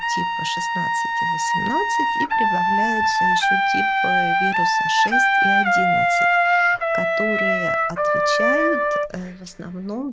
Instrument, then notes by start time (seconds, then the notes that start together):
trumpet
0.00 A#5
2.30 A5
3.41 G5
4.53 A5
5.10 G5
5.64 F5
6.80 E5
7.96 D5